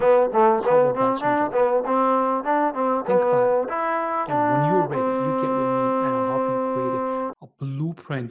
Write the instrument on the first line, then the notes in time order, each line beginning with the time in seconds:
trombone
0.00 B3
0.32 A3
0.64 B3
0.94 C4
1.20 D4
1.53 B3
1.85 C4
2.44 D4
2.74 C4
3.06 B3
3.68 E4
4.28 D4
4.92 C4